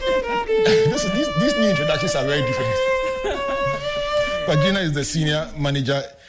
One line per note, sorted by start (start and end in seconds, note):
0.00 0.22 C5
0.22 0.46 A#4
0.46 0.94 A4
0.94 2.34 D5
2.34 3.30 C5
3.34 3.80 C#5
3.80 4.51 D5
4.51 4.75 C#5